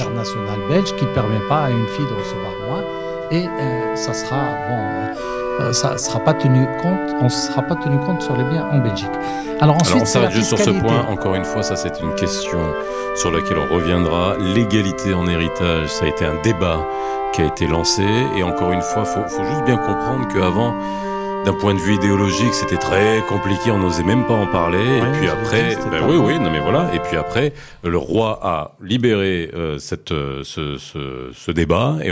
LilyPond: <<
  \new Staff \with { instrumentName = "flute" } { \time 4/4 \tempo 4 = 70 d''2. e''4~ | e''4 fis''4 d''4 e''4 | fis''2 e''8 fis''16 g''16 e''4~ | e''4 d''2. |
e''2.~ e''8 g''8~ | g''8 a''4 f''4 g''4 ais''8~ | ais''4. a''8 c'''8 g''8 a''4~ | a''4 g''4. f''4. | }
  \new Staff \with { instrumentName = "oboe" } { \time 4/4 b'1 | a'2 b'4 a'4~ | a'4 b'4. g'8 a'4~ | a'8 g'8 fis'4 b'8 c''8 d''4~ |
d''8 c''2.~ c''8~ | c''4. d''2~ d''8~ | d''4. c''2~ c''8 | d''2 c''2 | }
  \new Staff \with { instrumentName = "clarinet" } { \time 4/4 g'1 | e'4 d'8 e'8 fis'4 e'4 | d'1 | cis'4 a4 g'2~ |
g'2~ g'8 a'4 g'8~ | g'8 f'8 g'8 a'4 d'4.~ | d'8 g'2~ g'8 f'4~ | f'2 e'4 a'4 | }
  \new Staff \with { instrumentName = "bassoon" } { \time 4/4 g2~ g8 fis8 e4 | a4 d'8 cis'8 b4 cis'4 | d'8 cis'8 b8 a8 g8 e8 a4 | a,4 d4 g8 a8 b8 g8 |
c'2 b8 a4 e'8~ | e'8 f'8 e'8 d'8 c'8 ais8 a8 g8~ | g4. c'8 d'8 e'8 f'8 e'8 | d'8 c'8 ais4 c'4 f4 | }
>>